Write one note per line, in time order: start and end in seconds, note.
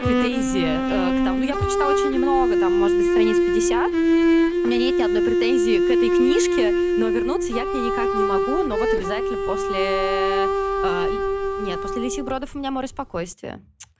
0.00 0.30 B3
0.30 1.50 C4
1.52 2.12 G4
2.13 3.92 F4
3.92 4.50 E4
4.50 7.50 F4
7.51 8.71 G4
8.72 9.02 A4
9.02 12.32 G4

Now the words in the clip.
претензии э, к тому. Ну, я прочитала очень немного, там, может быть, страниц 50, у меня нет ни одной претензии к этой книжке, но вернуться я к ней никак не могу, но вот обязательно после... Э, нет, после «Лисьих бродов» у меня море спокойствия